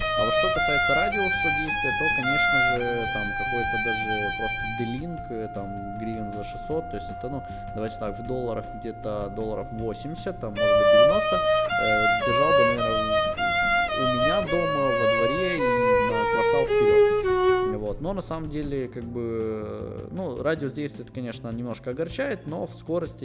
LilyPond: \new Staff \with { instrumentName = "violin" } { \time 4/4 \tempo 4 = 108 dis''4 f''4 g''4 gis''4 | f''4 g''2.~ | g''4 f''2.~ | f''1~ |
f''2. d''4 | dis''4 f''4 cis''4 dis''4 | f''4 dis''4 cis''2 | b'4 ais'4 gis'4 fis'4 | }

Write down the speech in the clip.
А вот что касается радиуса действия, то, конечно же, там какой-то даже просто D-Link, э, там гривен за 600, то есть это, ну, давайте так, в долларах где-то долларов 80, там, может быть, 90, э, держал бы, наверное, у меня дома, во дворе и на квартал вперед. Вот. Но на самом деле, как бы, ну, радиус действия, конечно, немножко огорчает, но в скорости